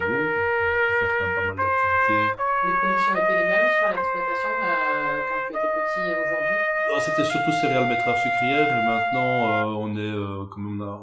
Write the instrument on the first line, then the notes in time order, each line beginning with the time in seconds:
trumpet
0.00 A#4
1.57 C5
2.38 C#5
3.14 D#5
3.95 C5
5.53 D#5
7.29 F5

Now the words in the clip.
de nous. Donc on a pu faire quand même pas mal d'activités. Les productions étaient les mêmes sur l'exploitation euh, quand tu étais petit et aujourd'hui? Alors, C'était surtout céréales, betteraves, sucrières et maintenant euh, on est, euh, comme on a,